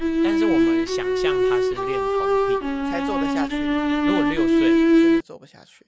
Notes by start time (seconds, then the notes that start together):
0.00 E4
0.86 F#4
1.75 G4
2.61 C#4
3.49 D4
4.36 E4